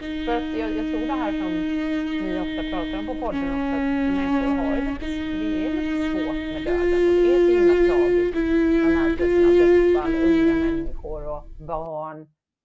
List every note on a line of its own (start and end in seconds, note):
0.00 3.30 D#4
3.30 4.97 C#4
5.01 6.66 D#4
6.66 8.33 F4
8.33 9.17 E4
9.18 10.02 F4
10.03 10.86 E4